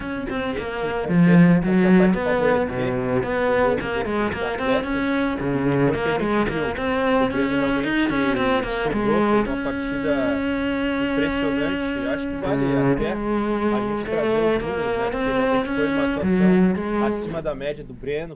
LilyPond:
\new Staff \with { instrumentName = "cello" } { \time 4/4 \tempo 4 = 111 cis'8 c'8 ais4 f4 fis4 | b4 b,4 b4 ais8 gis8 | ais8 c'8 cis'4 cis4 ais8 gis8 | ais8 c'4 cis'4 dis'8 cis'8 c'8 |
ais8 gis4 cis'2~ cis'8~ | cis'2. cis4 | gis2 a4 ais4 | c'4 cis'4 fis4 gis4 | }